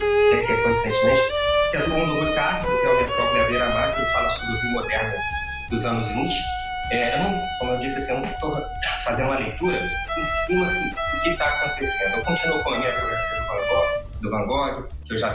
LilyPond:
\new Staff \with { instrumentName = "violin" } { \time 4/4 \tempo 4 = 137 gis'4 ais'4 c''4 d''4 | dis''2 b'4 cis''4 | dis''4 e''4 fis''4 gis''4~ | gis''4 fis''2.~ |
fis''1~ | fis''2 g''4 e''4 | g''4 e''4 fis''4 g''4 | fis''4 e''2 d''4 | }